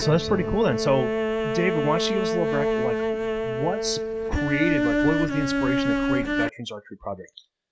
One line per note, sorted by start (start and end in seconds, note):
0.00 4.32 A3
4.34 5.29 D4
5.29 6.25 C#4
6.25 6.49 D4